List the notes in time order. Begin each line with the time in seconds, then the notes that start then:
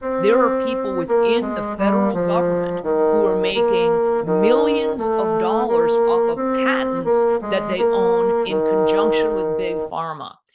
0.01 C4
1.08 A#3
1.41 G#3
1.78 G3
2.13 F3
2.82 D#3
3.54 A#3
4.25 D#3
4.98 A3
5.67 A#3
6.35 C4
7.04 A#3
7.41 G#3
7.77 A#3
8.48 D#3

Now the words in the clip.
There are people within the federal government who are making millions of dollars off of patents that they own in conjunction with big pharma.